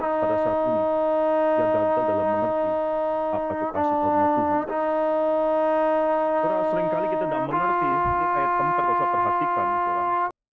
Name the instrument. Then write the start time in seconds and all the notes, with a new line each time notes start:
trombone
0.00 D#4
3.74 D4
4.68 D#4
7.51 F4